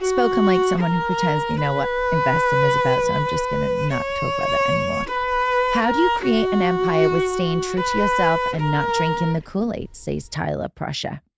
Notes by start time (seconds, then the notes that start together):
0.00 F#4
0.80 A#4
1.57 B4
3.90 C#5
5.07 B4
5.82 A#4
6.22 F#4
7.76 B4
8.59 A#4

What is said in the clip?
spoken like someone who pretends they know what investing is about. So I'm just going to not talk about that anymore. How do you create an empire with staying true to yourself and not drinking the Kool Aid? Says Tyler Prussia.